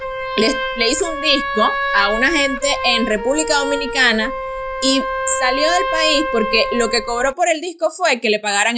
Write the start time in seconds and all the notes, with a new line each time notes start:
0.00 C5
1.03 C#5
2.60 C5
3.16 A#4
4.19 C5